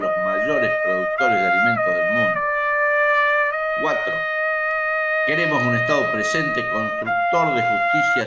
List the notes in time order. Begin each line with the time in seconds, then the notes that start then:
0.00 D#5
1.17 F5
1.75 D#5
2.35 D5
3.51 D#5
7.05 F5